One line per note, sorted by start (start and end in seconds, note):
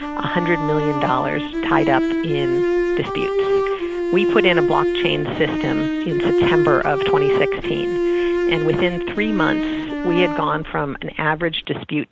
0.00 1.52 D4
1.52 2.27 E4
2.27 3.03 F4
3.05 3.79 G4
3.79 5.31 F4
5.33 6.09 D#4
6.09 6.82 F4
6.82 7.58 G4
7.63 9.14 F4
9.14 9.87 D#4
9.87 10.63 D4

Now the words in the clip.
$100 million tied up in disputes. We put in a blockchain system in September of 2016, and within three months, we had gone from an average dispute